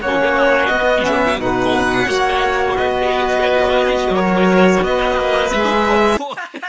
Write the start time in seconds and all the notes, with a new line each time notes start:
0.00 A#3 C#4 F#4 C#5
0.66 B3 D#5
1.00 C#4 E5
1.36 B2 D#4 B4 F#5
2.04 A#3 F#4 C#5
2.75 B3 B4 D#5
4.09 F#3 A#4 C#5
4.82 B3 B4 D#5
5.16 A#3
5.51 G#3 G#4 E5